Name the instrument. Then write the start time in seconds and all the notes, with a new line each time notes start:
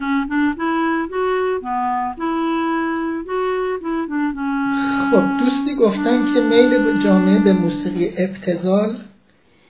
clarinet
0.00 C#4
0.27 D4
0.56 E4
1.09 F#4
1.60 B3
2.17 E4
3.24 F#4
3.80 E4
4.07 D4
4.32 C#4
5.92 D4